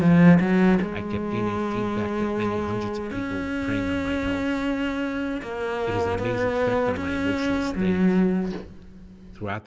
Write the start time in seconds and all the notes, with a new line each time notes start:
0.00 F3
0.40 F#3
0.81 G#3
3.10 C#4
5.42 A#3
6.18 B3
6.96 C#4
7.75 F#3